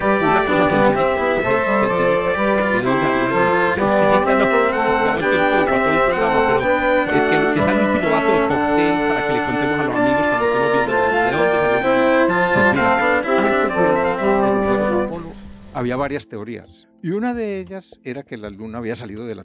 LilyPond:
<<
  \new Staff \with { instrumentName = "trumpet" } { \time 4/4 \tempo 4 = 127 d''2 e''2 | d''2 c''2 | d''4 e''4 fis''4 g''4 | e''4 fis''4 g''4 fis''4 |
e''2 fis''2~ | fis''4 a''4 ais''4 a''4 | g''2 a''4 f''4 | e''4 d''8 e''16 f''16 e''8 d''4. | }
  \new Staff \with { instrumentName = "saxophone" } { \time 4/4 b'8 a'8 g'2 c''4~ | c''4 b'4 g'4 a'4 | g'2 a'4 g'4~ | g'4 a'4 b'4 fis'4 |
b'4 a'2.~ | a'4 d''2 c''8 f''8 | d''4 c''2 a'4 | g'4 a'4 g'4. f'8 | }
  \new Staff \with { instrumentName = "cello" } { \time 4/4 g'4 d'8 b8 c'8 e'8 a'4~ | a'4 g'8 f'8 e'4 f'4 | b4 c'2 d'4 | c'2 d'2~ |
d'4 cis'4 d'2~ | d'4 f'2.~ | f'4 e'4 f'4 c'8 d'8 | e'8 d'8 c'2 b4 | }
  \new Staff \with { instrumentName = "bassoon" } { \time 4/4 g8 a8 b8 g8 c'8 b8 a8 g8 | f4 g4 c4 f4 | g4 c'8 ais8 a4 b4 | c'4 a4 b4 a4 |
g4 a4 d2~ | d4 d'4 ais4 a4 | ais4 c'4 f8 g8 a8 b8 | c'4 f4 g2 | }
>>